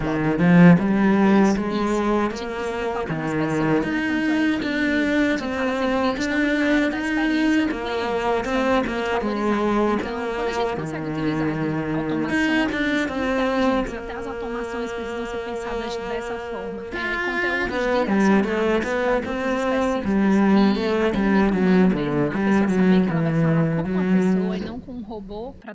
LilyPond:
\new Staff \with { instrumentName = "cello" } { \time 4/4 \tempo 4 = 78 dis8 f8 g4 gis4 ais4 | dis4 dis'4 d'4 c'4 | d'4 dis'4 ais4 c'8 ais8 | gis4 ais4 dis2 |
dis'8 d'8 c'4 ais2~ | ais2 f'4 b8 g8 | a8 b8 c'4 g4 a8 g8 | fis8 d8 g8 fis8 e4 fis4 | }